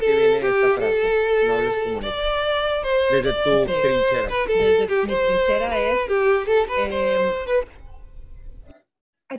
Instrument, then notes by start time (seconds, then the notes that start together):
violin
0.00 A4
0.41 G4
0.79 A4
2.02 D5
2.82 C5
3.24 D5
3.67 C5
4.28 B4
4.47 A4
4.88 G4
5.08 C5
5.70 B4
6.08 G4
6.47 A4
6.68 B4
6.90 C5
7.46 B4